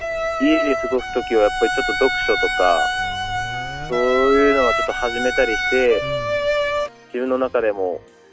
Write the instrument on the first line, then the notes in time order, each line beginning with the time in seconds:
violin
0.00 E5
0.97 F#5
3.91 E5
4.89 F#5
5.89 D5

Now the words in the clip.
家で過ごす時はやっぱりちょっと読書とかそういうのをちょっと始めたりしてうん。自分の中でも